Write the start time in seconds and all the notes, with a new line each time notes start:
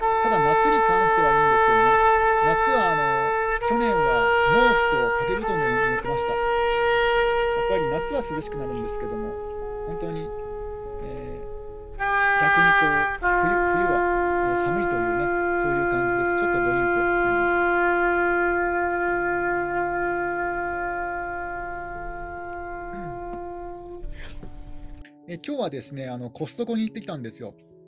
0.00 A4
3.61 A#4
5.42 A4
6.03 A#4
8.41 G#4
11.98 G4
13.22 F4